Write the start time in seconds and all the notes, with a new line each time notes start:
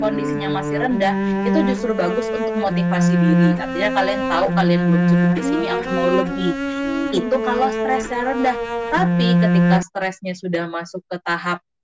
0.00 D3
0.89 G3
1.77 A3
2.69 F3
3.57 C4
4.47 F3
5.39 A#3
5.84 C4
6.26 C#4
7.15 A3
8.06 A#3
8.96 F3